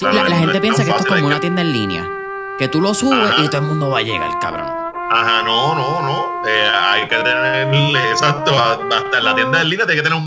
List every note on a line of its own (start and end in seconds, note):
0.01 0.43 C4
0.43 4.08 G4
4.08 4.51 F4
4.51 4.94 E4
4.94 7.08 F4
7.09 7.93 D#4
7.93 8.36 F4
8.36 8.55 D#4
8.55 8.77 F4
8.79 9.21 G4
9.21 9.64 C4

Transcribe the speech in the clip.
la, gente piensa que esto es como una tienda en línea. Que tú lo subes y todo el mundo va a llegar, cabrón. Ajá, no, no, no. Eh, hay que tener, exacto, hasta en la tienda de línea tiene que tener un